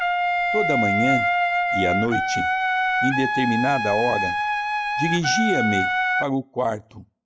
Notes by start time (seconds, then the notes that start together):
0.00 F5
2.11 F#5
3.11 G#5
5.23 F#5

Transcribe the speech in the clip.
Toda manhã e à noite, em determinada hora, dirigia-me para o quarto